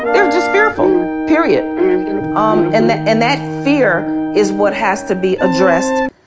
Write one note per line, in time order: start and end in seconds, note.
0.00 0.71 A#3
0.00 0.75 D4
0.00 5.37 A#4
0.00 0.74 F5
0.74 6.09 D#4
0.74 2.19 D#4
0.74 5.37 G5
2.20 3.97 D#3
3.97 4.65 D#4
4.65 5.36 C#4
5.37 6.09 C4
5.37 6.09 C5
5.37 6.08 A5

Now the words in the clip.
They're just fearful. Mm. Period. Mm-hmm. Um, mm-hmm. and that and that fear is what has to be addressed,